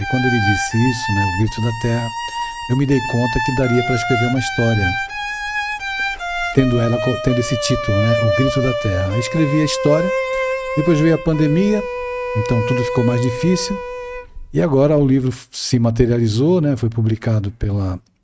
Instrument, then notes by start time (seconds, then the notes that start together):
violin
0.00 G5
0.70 A5
1.46 A#5
2.89 A5
3.62 F5
4.35 G5
5.09 G#5
5.79 G5
6.19 F5
6.56 D#5
7.28 D5
9.09 C5
11.32 B4